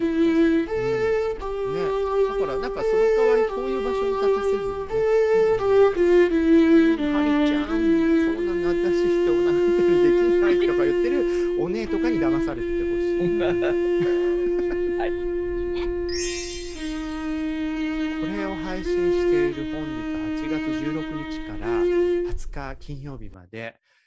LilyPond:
\new Staff \with { instrumentName = "viola" } { \time 4/4 \tempo 4 = 86 e'4 a'4 g'2 | a'4 g'2 a'4 | g'8 f'8 e'4 d'4 e'4 | f'1~ |
f'4 e'4 f'2~ | f'1 | dis'2. f'4 | dis'2. f'4 | }